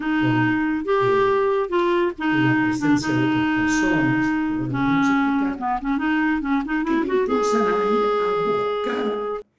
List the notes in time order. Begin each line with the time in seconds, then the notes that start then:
0.00 D#4
0.84 G4
1.69 F4
2.18 D#4
2.78 D4
3.00 D#4
4.70 C#4
5.58 B3
5.81 C#4
5.98 D#4
6.41 C#4
6.65 D#4
6.83 E4
7.06 F#4
7.27 G#4